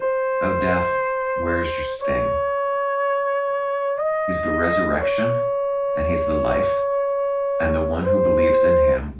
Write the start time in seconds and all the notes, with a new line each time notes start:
0.00 C5
2.00 C#5
3.98 D#5
5.00 C#5
8.02 C5